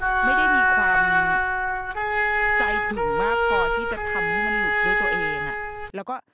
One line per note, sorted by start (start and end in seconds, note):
0.00 1.94 F#4
1.94 2.93 G#4
2.96 3.94 A#4
3.96 5.90 G#4